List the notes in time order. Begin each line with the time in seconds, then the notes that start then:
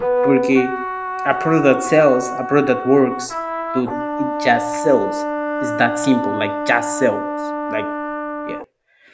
0.00 B3
0.54 F#4
3.29 E4
3.89 D4